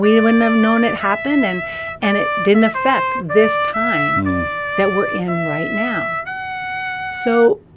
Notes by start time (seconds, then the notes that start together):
0.02 D5
0.99 E5
2.01 D5
2.53 E5
2.74 C5
3.29 D5
3.73 E5
4.25 D5
5.27 E5
6.25 F#5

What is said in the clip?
we wouldn't have known it happened, and and it didn't affect this time that we're in right now. So